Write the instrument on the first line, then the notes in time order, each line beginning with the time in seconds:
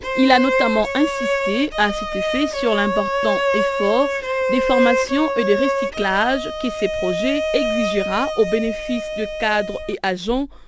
violin
0.02 C5
0.83 C#5
1.71 D#5
2.53 C#5
4.22 C5
5.07 C#5
5.93 D#5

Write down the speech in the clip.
Il a notamment insisté à cet effet sur l'important effort des formations et de recyclage que ces projets exigera au bénéfice de cadres et agents